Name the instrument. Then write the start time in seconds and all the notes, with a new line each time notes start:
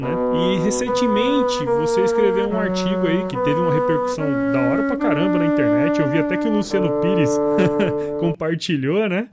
bassoon
0.01 B2
0.85 B3
1.65 A#3
2.50 F#3
3.33 B3
4.17 C#4
4.98 D4
6.69 D3